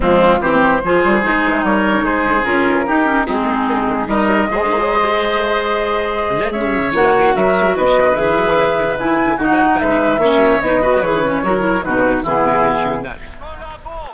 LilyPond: <<
  \new Staff \with { instrumentName = "flute" } { \time 4/4 \tempo 4 = 147 f'4 c''2. | cis''4 c''4 ais'2 | gis'2 dis''2~ | dis''1 |
e''4 fis''4 e''4 dis''4 | e''2 gis''4 fis''4 | e''2 dis''4 cis''4~ | cis''4 b'4 gis'2 | }
  \new Staff \with { instrumentName = "oboe" } { \time 4/4 c'4 g'4 gis'2 | ais'4 gis'2 g'4 | dis'2 ais'4 c''4~ | c''1 |
cis''2 ais'4 b'4~ | b'2. fis'4 | b'4 cis''4. b'4. | ais'4 fis'4 e'2 | }
  \new Staff \with { instrumentName = "clarinet" } { \time 4/4 gis4 c'4 f'4 dis'4~ | dis'2 f'4 dis'8 cis'8 | c'2 dis'4 gis'4~ | gis'1~ |
gis'4 fis'2. | gis'2 e'4 dis'4~ | dis'4 cis'4 dis'8 fis'8 gis'8 cis'8 | fis'8 e'8 dis'4 b2 | }
  \new Staff \with { instrumentName = "bassoon" } { \time 4/4 f4 e4 f8 g8 gis4 | g4 gis4 cis'4 dis'4 | gis2 g4 gis4~ | gis1 |
cis'4 ais4 fis4 b4 | e2 e'4 dis'4 | gis4 ais4 b4 e4 | fis4 b,4 e2 | }
>>